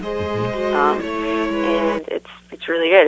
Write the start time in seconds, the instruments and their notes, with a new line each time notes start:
0.00 cello G#3, viola G#4, violin C5 D#5
0.53 viola F#4
0.99 cello A3, viola E4, violin C#5
1.49 cello G#3, violin B4